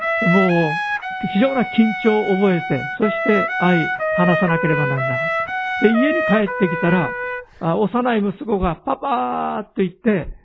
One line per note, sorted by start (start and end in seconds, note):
0.00 0.49 E5
0.49 0.98 G#5
1.01 3.00 F#5
3.01 3.48 E5
3.48 3.98 F#5
3.98 4.47 D#5
4.47 4.96 B4
4.96 5.46 E5
5.46 5.93 F#5
5.93 6.43 D#5
6.46 7.45 B4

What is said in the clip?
もう非常な緊張を覚えて、そして愛、話さなければならなかった。で、家に帰ってきたら、幼い息子がパパーっと言って、